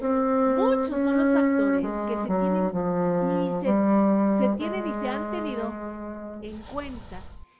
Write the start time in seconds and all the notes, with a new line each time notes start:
0.00 C4
0.89 C#4
1.81 G#3
2.27 F#3
2.72 F3
3.64 G3
4.58 G#3